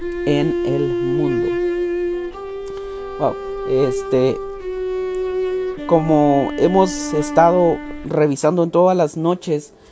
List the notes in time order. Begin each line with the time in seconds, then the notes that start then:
0.00 F4
2.33 G4
4.60 F#4
5.75 D4